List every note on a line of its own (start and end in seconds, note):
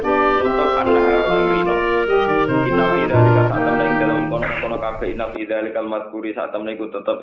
0.00 0.43 B3
0.00 0.41 D4
0.00 0.82 G4
0.00 0.43 D5
0.43 1.24 C4
0.43 0.84 C4
0.43 0.84 E5
0.82 1.25 A3
0.82 1.23 F4
0.82 1.65 F5
1.24 1.66 F3
1.24 2.06 F4
1.24 1.65 A4
1.65 2.06 A#3
1.65 2.68 A#4
1.65 2.06 D5
2.06 2.27 G3
2.06 2.47 G4
2.06 2.27 D#5
2.27 2.47 D#3
2.27 2.47 D5
2.47 2.68 C3
2.47 2.67 D#4
2.47 3.08 C5
2.68 3.09 F3
2.68 2.87 C4
2.68 3.10 A4
2.87 2.98 F4
2.99 3.09 D#4
3.08 3.50 A#2
3.08 3.51 D4
3.08 3.51 F4
3.08 3.49 A#4
3.50 4.32 D#3
3.50 4.34 A#3
3.50 4.35 D#4
3.50 4.35 G4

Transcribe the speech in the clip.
nutup an-nahara ing rino. Inna fi dzalika satamna ing dalam kono-kono kabeh inna fi dzalika al-madhkuri satamna iku tetep